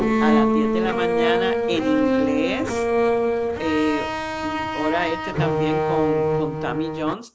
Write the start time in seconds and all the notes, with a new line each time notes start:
0.00 A3
0.90 A#3
1.77 C4
2.68 A#3
3.56 D#4
5.37 D#3